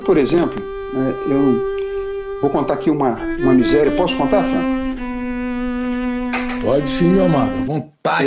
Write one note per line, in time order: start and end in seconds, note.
0.01 3.17 G4
3.17 3.39 E4
3.39 3.59 F4
3.59 3.82 E4
3.84 4.06 D4
4.06 4.96 C4
4.97 6.78 B3
6.79 7.68 C4